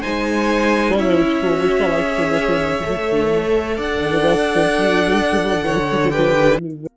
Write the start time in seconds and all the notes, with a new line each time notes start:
0.00 G#3 D#4 C5 G#5
0.94 C#4 E4 C#5 E5
1.43 F#4
1.92 G#4
2.83 A3 A4
3.76 D4 D5 F#5
5.65 D3 C#5
6.10 G4 B4 G5